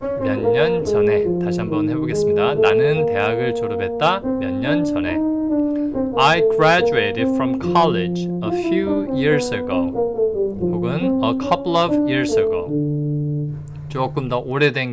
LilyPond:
\new Staff \with { instrumentName = "tuba" } { \time 4/4 \tempo 4 = 142 cis'8 c'8 ais4 gis4 f4 | dis4 gis4 a4 ais4~ | ais2 c'4 d'4 | dis'4 d'4 c'8 ais8 a4 |
ais4 c'4 f2 | f'8 e'8 d'8 c'8 b4 c'8 ais8 | a8 g8 f4 c'4 cis'4 | d'4 a4 d2 | }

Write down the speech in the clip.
몇년 전에. 다시 한번 해보겠습니다. 나는 대학을 졸업했다. 몇년 전에. I graduated from college a few years ago. 혹은 a couple of years ago. 조금 더 오래된